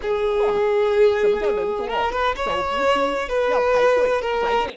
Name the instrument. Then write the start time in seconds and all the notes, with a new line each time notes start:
violin
0.02 G#4
1.88 A#4
2.11 B4
2.36 C#5
3.28 B4
4.21 A#4